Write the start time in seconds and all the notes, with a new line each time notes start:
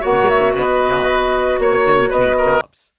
0.00 A#3 F#4 C#5 F#5
0.29 E5
0.55 B3 B4 D#5
1.58 A#3 C#5
2.09 B3 B4 D#5
2.37 A#4